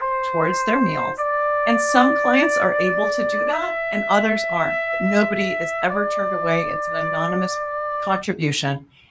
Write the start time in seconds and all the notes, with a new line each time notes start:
0.00 C5
1.18 D5
3.52 E5
5.88 D5